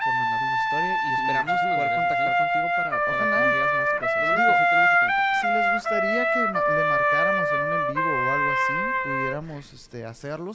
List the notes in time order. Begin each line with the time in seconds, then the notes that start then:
0.00 A5
1.46 F5
2.90 D5
4.02 E5
4.37 F5
5.08 G5
5.43 F5
5.85 E5
6.53 D5
7.95 C5